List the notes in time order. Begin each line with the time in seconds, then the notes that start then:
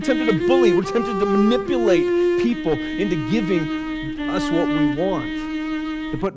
0.01 D#4
0.39 F4
0.83 G4
1.66 F4
2.50 D#4
4.17 D4
4.96 D#4